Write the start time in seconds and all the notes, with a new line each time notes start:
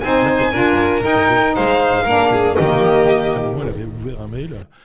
0.00 C4 D#4 C5 G#5
0.51 D4 F4 A#4
1.00 D#4 G5
1.54 G#3 C5 F5
2.03 A#3 D4 A#4
2.31 G#4
2.55 D#3 A#3 G4 D#5